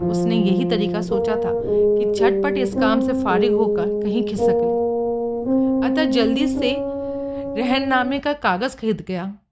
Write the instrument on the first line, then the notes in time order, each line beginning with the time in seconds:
tuba
0.00 F3
1.10 A#3
1.66 G#3
2.17 G3
2.75 C4
3.27 G#3
4.38 A#3
5.45 C4
6.56 C#4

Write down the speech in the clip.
उसने यही तरीका सोचा था कि झटपट इस काम से फारिग होकर कहीं खिसक ले। अतः जल्दी से रहननामे का कागज़ खरीद गया,